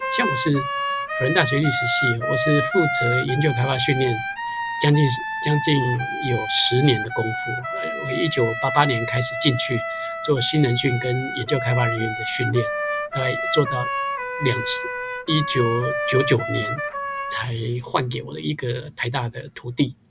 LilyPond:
\new Staff \with { instrumentName = "trumpet" } { \time 4/4 \tempo 4 = 110 c''4 cis''4 dis''4 f''4 | dis''4 f''4 g''2 | ais''4 a''2 g''4~ | g''4 fis''4 e''2~ |
e''2. fis''4~ | fis''4 e''4 fis''4 d''4 | e''4 cis''4 b'2 | cis''4 d''4 e''8. d''16 cis''4 | }